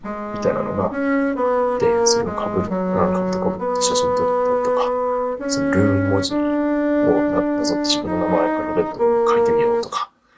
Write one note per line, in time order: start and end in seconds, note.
0.04 0.90 G#3
0.90 1.35 C#4
1.35 1.80 B3
1.80 2.24 A#3
2.25 2.69 G#3
2.69 3.58 F#3
3.58 5.37 B3
5.38 6.28 C#4
6.28 8.05 D4
8.05 8.94 D#4
8.98 9.83 A#3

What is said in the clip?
みたいなのがあって、それを被る、兜被って写真撮れたりとか、そのルーン文字をな、なぞって自分の名前、アルファベットを書いてみようとか、